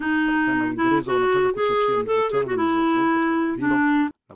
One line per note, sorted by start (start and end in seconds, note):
0.00 0.75 D#4
0.75 1.01 E4
1.05 1.54 F#4
1.54 2.05 G#4
2.05 2.30 A4
2.30 2.43 G#4
2.46 2.56 F#4
2.56 3.58 E4
3.58 4.09 D4